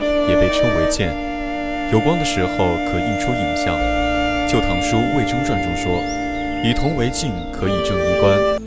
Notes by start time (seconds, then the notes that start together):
0.00 A#3 D4 A#4 D5
0.47 D#4
0.96 D4 F5
7.62 G4 D5